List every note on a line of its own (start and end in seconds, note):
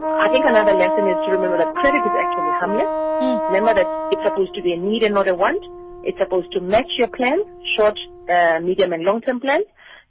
0.00 1.74 D#4
1.74 2.62 F4
2.65 4.40 D#4
4.40 8.79 F4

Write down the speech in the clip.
I think another lesson is to remember that credit is actually harmless. Mm. Remember that it's supposed to be a need and not a want. It's supposed to match your plans, short, uh, medium, and long-term plans.